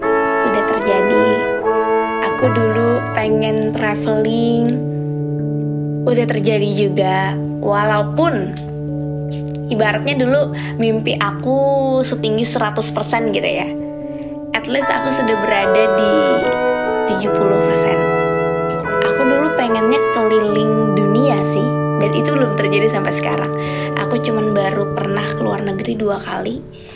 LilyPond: <<
  \new Staff \with { instrumentName = "trumpet" } { \time 4/4 \tempo 4 = 74 a'4 b'4 cis''2 | fis''1~ | fis''1~ | fis''1~ |
fis''2~ fis''16 a''4 fis''8.~ | fis''4~ fis''16 e''2 b'8.~ | b'16 cis''4 d''2~ d''8.~ | d''1 | }
  \new Staff \with { instrumentName = "horn" } { \time 4/4 e'2. a'4~ | a'1~ | a'1~ | a'1~ |
a'2.~ a'16 cis''8.~ | cis''16 b'8 a'8 gis'2 b'8.~ | b'16 a'2.~ a'8.~ | a'1 | }
  \new Staff \with { instrumentName = "trombone" } { \time 4/4 cis'4 b4 a4 e'4 | d'1~ | d'1~ | d'1~ |
d'2~ d'16 e'4.~ e'16~ | e'16 dis'4 b2 e'8.~ | e'4~ e'16 fis'2~ fis'8.~ | fis'1 | }
  \new Staff \with { instrumentName = "tuba" } { \time 4/4 a4 gis4 a4 a,4 | d1~ | d1~ | d1~ |
d16 d'2 cis'4 a8.~ | a16 b4 e2 gis8.~ | gis16 a4 d2~ d8.~ | d1 | }
>>